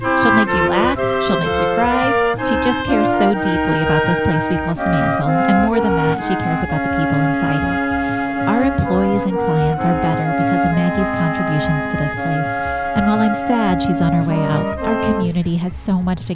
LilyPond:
<<
  \new Staff \with { instrumentName = "flute" } { \time 4/4 \tempo 4 = 126 c''4. d''8 e''4 f''4~ | f''4 gis''4 f''4 g''4~ | g''2 dis''4 f''4 | fis''2 f''2~ |
f''2.~ f''8 fis''8~ | fis''4. f''4 dis''4.~ | dis''4. f''2~ f''8~ | f''2 dis''2 | }
  \new Staff \with { instrumentName = "oboe" } { \time 4/4 g'4 a'8 b'8 c''2 | d''4 c''4. ais'4.~ | ais'2 g'4 gis'4 | ais'4 gis'2.~ |
gis'2.~ gis'8 ais'8~ | ais'8 gis'2.~ gis'8~ | gis'1~ | gis'2 ais'4 c''4 | }
  \new Staff \with { instrumentName = "clarinet" } { \time 4/4 e'4 f'4 g'4 a'4 | ais'4 dis'4 f'4 dis'4~ | dis'2 ais4 c'4 | cis'4 dis'8 c'8 cis'2~ |
cis'1~ | cis'8 dis'4 cis'4 c'4.~ | c'4. cis'2~ cis'8~ | cis'2. c'4 | }
  \new Staff \with { instrumentName = "bassoon" } { \time 4/4 c'4 f4 c'4 f4 | ais4 c'4 d'4 dis'4 | dis4 dis'4 cis'4 c'4 | ais4 gis4 cis'2 |
cis4. cis'4 b4 ais8~ | ais8 c'4 cis'4 gis4.~ | gis4. cis'2~ cis'8~ | cis'2 g4 a4 | }
>>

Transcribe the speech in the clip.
She'll make you laugh, she'll make you cry. She just cares so deeply about this place we call Simantel, and more than that, she cares about the people inside it. Our employees and clients are better because of Maggie's contributions to this place. And while I'm sad she's on her way out, our community has so much to